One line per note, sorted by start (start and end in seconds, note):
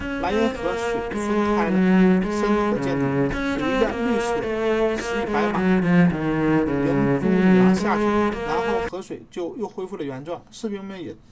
0.00 0.28 C#4
0.30 0.55 C4
0.55 1.11 A#3
1.13 1.66 G#3
1.66 2.22 F#3
2.23 2.76 G#3
2.76 3.31 C#3
3.33 3.59 C#4
3.59 3.87 C4
3.90 4.42 A#3
4.42 4.98 A3
4.99 5.27 A#3
5.27 5.55 G#3
5.55 5.82 F#3
5.82 6.10 F3
6.11 6.66 D#3
6.66 7.21 C#3
7.21 7.77 F#3
7.79 8.33 G#3
8.33 8.88 A#3